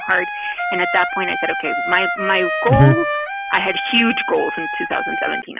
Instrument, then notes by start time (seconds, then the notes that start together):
trumpet
0.00 G#5
0.57 F5
1.09 G5
1.64 F5
2.16 D#5
2.71 D5
3.26 G5
4.36 G#5
4.90 G5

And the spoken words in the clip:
hard, and at that point I said, okay, my my goal. Mm-hmm. I had huge goals in 2017.